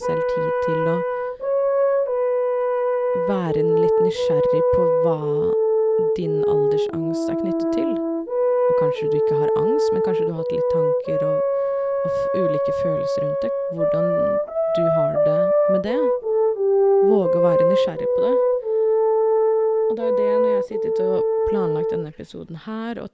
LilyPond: \new Staff \with { instrumentName = "horn" } { \time 4/4 \tempo 4 = 87 b'2 cis''4 b'4~ | b'4 a'4 b'4. a'8~ | a'4 gis'4 e'2 | b'4 a'2 b'4 |
cis''1 | d''4 e''4 d''4 b'8 a'8 | g'4 c''4 b'4 a'4~ | a'4 b'4 a'2 | }